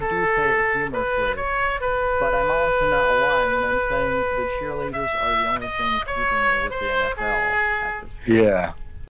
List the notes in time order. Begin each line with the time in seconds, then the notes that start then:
0.00 A4
0.93 B4
1.36 C#5
1.80 B4
4.92 E5
5.60 D#5
6.06 C#5
6.70 C5
7.17 G#4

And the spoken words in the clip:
do say it humorously, but I'm also not lying when I'm saying the cheerleaders are the only thing keeping me with the NFL at this point. yeah,